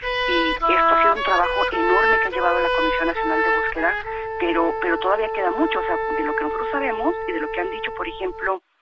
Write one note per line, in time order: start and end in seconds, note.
0.02 0.60 B4
0.60 1.15 E4
1.15 1.42 C#5
1.42 1.71 B4
1.72 2.29 A4
2.31 3.14 B4
3.14 3.72 A4
3.75 4.04 G#4
4.04 8.49 A4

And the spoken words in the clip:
y esto ha sido un trabajo enorme que ha llevado la Comisión Nacional de Búsqueda, pero, pero todavía queda mucho, o sea, de lo que nosotros sabemos y de lo que han dicho, por ejemplo,